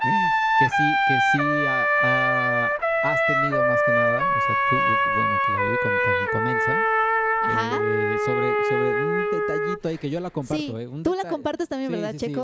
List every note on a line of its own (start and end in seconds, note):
0.00 0.70 A5
0.71 1.38 G5
1.38 2.78 D5
2.81 3.50 E5
3.51 4.19 D5
4.19 5.57 C#5
5.57 6.26 B4
6.26 7.66 A4
7.71 9.80 G#4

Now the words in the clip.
Eh, Que sí, que sí ha- ha- has tenido más que nada, o sea, tú, bueno, que la viví con, con, con Elsa. Eh, sobre, sobre un detallito ahí que yo la comparto. Sí, eh, un tú la compartes también, Sí, ¿verdad, sí, sí, Checo?